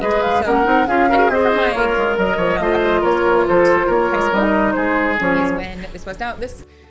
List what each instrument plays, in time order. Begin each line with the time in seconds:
0.00 bassoon G#3, clarinet G#4, oboe B4, flute D#5
0.21 flute F5
0.44 bassoon A#3, clarinet C#4, oboe A#4, flute F#5
0.63 bassoon C4, clarinet D#4
0.87 bassoon C#4, clarinet F4, oboe G#4, flute F5
1.09 clarinet F#4, oboe A#4
1.28 bassoon C4, clarinet G#4, oboe C5, flute D#5
1.71 bassoon A#3, oboe F4, clarinet A#4, flute C#5
1.97 bassoon G#3
2.17 bassoon F#3, oboe A#4, flute D#5
2.36 bassoon F3, oboe C#5
2.58 bassoon A3, clarinet F4, oboe C5
3.01 bassoon A#3, oboe A#4, flute C#5
3.48 bassoon F3, oboe A4, flute C5
3.86 bassoon A#3, oboe A#4, flute C#5
4.12 bassoon G#3
4.31 bassoon G3, clarinet D#4, flute D#5
4.72 bassoon G#3, oboe G#4, flute C5
5.17 bassoon F3, clarinet C#4, flute C#5